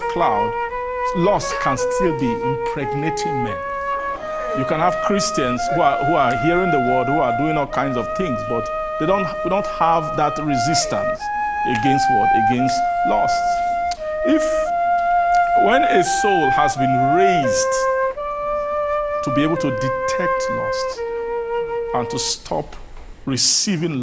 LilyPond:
\new Staff \with { instrumentName = "flute" } { \time 4/4 \tempo 4 = 86 ais'4 b'4 cis''8 b'8 ais'4 | gis'4 cis''4 dis''2 | f''2. dis''4~ | dis''2. f''8 dis''8 |
gis''4 g''4 f''2 | dis''4 f''2 g''4 | f''4 c''4 d''2 | c''2 ais'2 | }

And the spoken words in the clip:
cloud, lust can still be impregnating men. You can have Christians who are, who are hearing the word, who are doing all kinds of things, but they don't, we don't have that resistance against what? Against lust. If, when a soul has been raised to be able to detect lust and to stop receiving